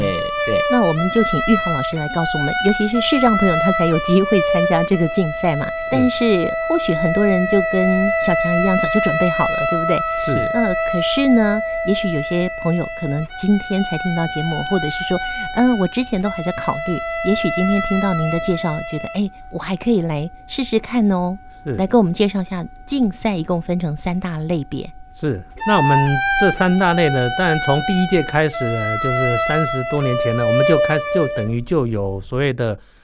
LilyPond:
\new Staff \with { instrumentName = "violin" } { \time 4/4 \tempo 4 = 61 d''4 e''4 fis''4 e''4 | d''4 e''2.~ | e''1~ | e''4. fis''2~ fis''8~ |
fis''8 e''2. fis''8~ | fis''1~ | fis''2 a''8 g''8 fis''4~ | fis''4 e''4. d''4. | }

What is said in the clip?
对对。那我们就请玉豪老师来告诉我们，尤其是视障朋友他才有机会参加这个竞赛嘛。是。但是或许很多人就跟小强一样，早就准备好了，对不对？是。那可是呢，也许有些朋友可能今天才听到节目，或者是说，嗯，我之前都还在考虑，也许今天听到您的介绍，觉得哎，我还可以来试试看哦。是来给我们介绍一下竞赛，一共分成三大类别。是，那我们这三大类呢，当然从第一届开始呢，就是三十多年前呢，我们就开始就等于就有所谓的